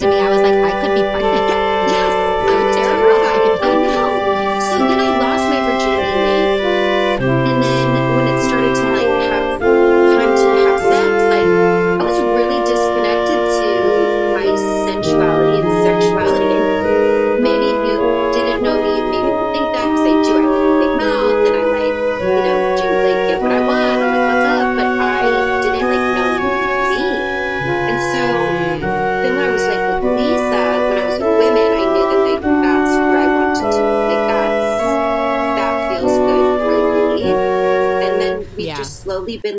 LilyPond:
<<
  \new Staff \with { instrumentName = "clarinet" } { \time 4/4 \tempo 4 = 50 d''1 | e''4 d''4 c''2 | f''2 d''2 | dis''4. cis''8 b'4 cis''8 dis''8~ |
dis''4 cis''8 b'4 cis''4 dis''8 | f''8 fis''4 gis''2~ gis''8 | fis''4 d''4 e''4 fis''4 | e''2 d''4 cis''4 | }
  \new Staff \with { instrumentName = "viola" } { \time 4/4 b'4 c''4 b'8 c''8 d''4~ | d''8 c''4 b'8 g'2 | f'8 g'8 a'4 ais'2~ | ais'8 g'8 gis'8 ais'4 gis'4.~ |
gis'8 g'4 gis'8 b'4 ais'8 b'8~ | b'8 cis''4 dis''8 cis''8 b'4. | ais'4 b'4 a'8 g'8 fis'4 | b'4 cis''4 fis'8 gis'8 ais'4 | }
  \new Staff \with { instrumentName = "saxophone" } { \time 4/4 g'4 a'2 g'4~ | g'4. f'8 e'4. d'8 | c'4 f'2. | dis'8 ais8 dis'4. e'4 dis'8~ |
dis'2~ dis'8 fis'4.~ | fis'2. f'4 | fis'2 e'4 d'4~ | d'4 cis'4 d'8 e'8 fis'4 | }
  \new Staff \with { instrumentName = "tuba" } { \time 4/4 g4. fis8 g8 a8 b8 g8 | c'4 g4 c4 c'8 ais8 | a4 g8 f8 ais4. gis8 | g8 dis8 f8 g8 gis4 ais8 b8 |
cis'8 dis'4 gis4 fis4 b8~ | b4 ais8 b8 cis'4 cis4 | fis4 b4 cis'4 d'4 | gis4 ais4 b4 fis4 | }
>>